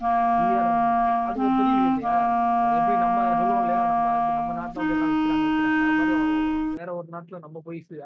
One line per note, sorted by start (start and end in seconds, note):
0.00 1.35 A#3
1.35 2.01 C4
2.01 4.73 A#3
4.76 6.77 D#4